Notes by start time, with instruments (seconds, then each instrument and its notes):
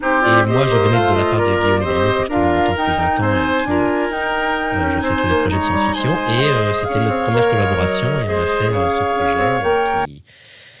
0.00 bassoon C4, clarinet D#4, oboe G4, flute C5
0.21 clarinet F4, flute D5
0.47 clarinet G4, oboe C5, flute D#5
0.70 bassoon A#3
0.92 bassoon A3, clarinet F4, flute F5
1.14 flute D#5
1.36 bassoon A#3, oboe A#4, flute D5
1.79 bassoon C4, clarinet G4, oboe C5, flute D#5
2.28 bassoon D4, clarinet F4, oboe A#4, flute F5
2.76 clarinet D#4, bassoon D#4, flute G5
3.20 bassoon C4, oboe C5, flute G#5
3.64 bassoon D4, clarinet F4, oboe A#4
4.09 bassoon D#4, clarinet D#4, flute G5
4.80 bassoon C#4
5.00 bassoon C4, oboe C5, flute G#5
5.29 bassoon A#3
5.49 bassoon G#3, oboe C#5, flute A#5
5.71 bassoon G3
5.93 bassoon G#3, oboe C5, flute G#5
6.38 clarinet G#4, flute D#5
6.84 bassoon C#4, oboe C#5, flute F5
7.07 bassoon C4
7.32 bassoon A#3, clarinet A#4
7.55 bassoon G#3
7.77 bassoon F#3, flute D#5
8.25 bassoon G#3, clarinet G#4, oboe C5
8.68 bassoon C#3, oboe C#5, flute F5
9.15 bassoon C#4
9.37 bassoon C4
9.61 bassoon A#3, clarinet A#4, flute G5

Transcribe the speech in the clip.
Et moi, je venais de la part de Guillaume Lubrano, que je connais maintenant depuis 20 ans, et avec qui euh, je fais tous les projets de science-fiction. Et c'était notre première collaboration, et on a fait ce projet et qui,